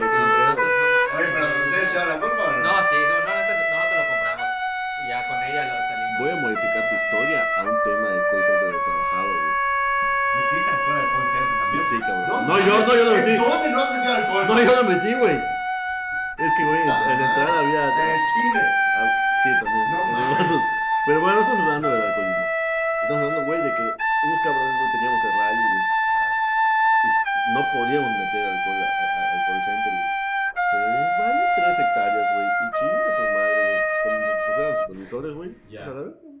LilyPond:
\new Staff \with { instrumentName = "trumpet" } { \time 4/4 \tempo 4 = 55 a'8 b'8 cis''4 d''4 e''4 | fis''2 e''4 d''4 | cis''2. fis''4~ | fis''2. a''4 |
ais''4 g''4 a''2 | e''2 a''2~ | a''4 g''2. | f''2 dis''2 | }